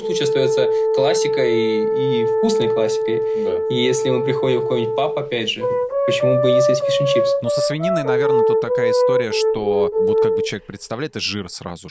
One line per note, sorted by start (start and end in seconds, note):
0.00 5.57 A4
5.59 5.89 B4
5.89 6.19 C#5
6.19 6.80 D5
6.80 7.41 C#5
7.44 7.75 D5
7.79 8.05 E5
8.05 8.66 A4
8.66 9.28 B4
9.28 9.59 A4
9.62 9.91 G#4
9.91 10.53 A4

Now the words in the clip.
случае остается классикой и вкусной классикой. Да. И если мы приходим в какой-нибудь паб, опять же, почему бы и не съесть фиш чипс? Ну, со свининой, наверное, тут такая история, что вот как бы человек представляет, это жир сразу